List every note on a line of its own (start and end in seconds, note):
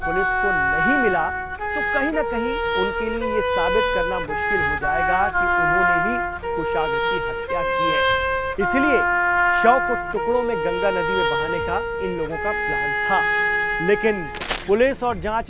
0.00 1.58 F#4
1.58 2.12 G#4
2.12 3.19 A#4
3.20 4.27 B4
4.28 4.81 G#4
4.81 5.32 F#4
5.32 6.39 F4
6.42 7.48 A#4
7.48 8.55 C5
8.59 10.14 F4
10.14 12.29 A#4
12.30 14.44 G#4